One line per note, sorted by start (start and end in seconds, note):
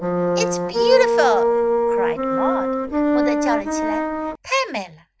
0.00 0.72 F3
0.73 2.15 A#3
2.15 2.87 C4
2.91 3.63 D4
3.64 4.35 D#4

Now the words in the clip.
It's beautiful! cried Maud. 莫德叫了起来，太美了。